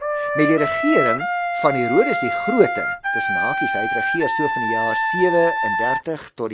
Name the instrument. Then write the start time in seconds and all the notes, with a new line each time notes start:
trumpet
0.00 D5
0.57 E5
1.18 F5
3.03 G5
4.19 A5